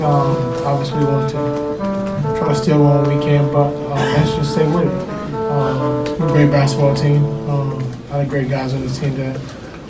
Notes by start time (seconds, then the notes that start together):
0.00 E3
0.89 A3
1.32 D3
1.78 G3
2.22 A3
2.66 D3
3.94 A3
4.83 F#3
5.06 G#3
5.31 A3
5.76 D3
6.17 E3
6.60 A2